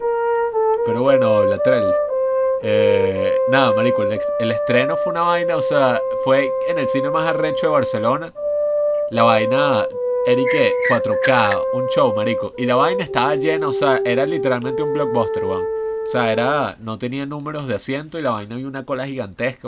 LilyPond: \new Staff \with { instrumentName = "horn" } { \time 4/4 \tempo 4 = 115 ais'4 a'8 ais'8 c''4 d''4 | c''4 ais'4 c''2 | d''2 c''2~ | c''1 |
d''4. c''4. b'4~ | b'4 c''2. | b'4 g'2. | a'1 | }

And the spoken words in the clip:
Pero bueno, Latrell. Eh, nada, marico, el, el estreno fue una vaina, o sea, fue en el cine más arrecho de Barcelona. La vaina, Eric, 4K, un show, marico. Y la vaina estaba llena, o sea, era literalmente un blockbuster, weón. O sea, era, no tenía números de asiento y la vaina había una cola gigantesca,